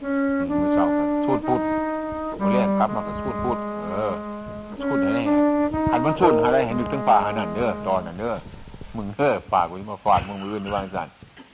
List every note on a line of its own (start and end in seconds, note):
0.00 0.47 C#4
0.47 1.41 D4
1.41 2.36 D#4
2.38 2.86 G3
2.86 4.76 G#3
4.77 5.23 C#4
5.23 5.71 D4
5.71 6.18 D#4
6.18 6.66 D#3
6.68 8.11 G#3